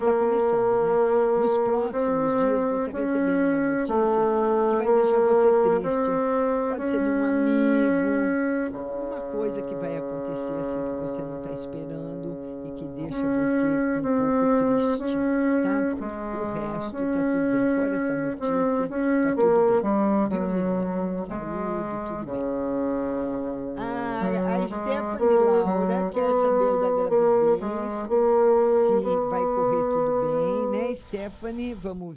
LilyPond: \new Staff \with { instrumentName = "bassoon" } { \time 4/4 \tempo 4 = 62 ais2 c'4 cis'4 | a4 ais4 c'4 cis'4~ | cis'4 cis2.~ | cis4. cis'4 c'4 cis'8~ |
cis'8 gis4 cis'4. c'8 cis'8 | ais8 g8 fis4 gis4 cis4~ | cis4 fis8 gis8 ais8 fis8 b4 | ais8 gis8 ais4 b2 | }